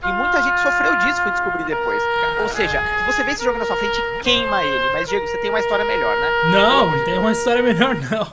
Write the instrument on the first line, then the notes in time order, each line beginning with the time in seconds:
oboe
0.02 F4
1.70 A#4
2.54 G#4
3.38 A#4
4.24 C5
5.07 A#4